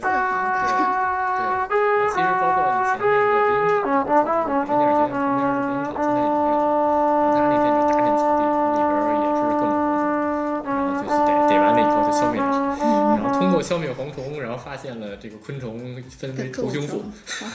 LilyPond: \new Staff \with { instrumentName = "trombone" } { \time 4/4 \tempo 4 = 141 fis'1 | gis'4 fis'2 gis'4~ | gis'4 cis'8 d'8 e'8 cis'8 d'4 | cis'2 d'2~ |
d'1~ | d'1~ | d'4 cis'4 d'2~ | d'4 cis'4 d'4 cis'4 | }